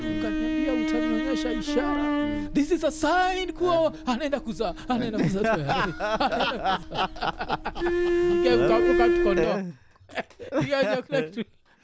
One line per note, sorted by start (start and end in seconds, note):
0.00 1.64 D#4
1.65 2.47 D4
2.47 7.80 D#4
7.80 9.44 F4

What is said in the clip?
Ukaniambia utanionyesha ishara. This is a sign kuwa anaenda kuzaa anaenda kuzaa. Anaenda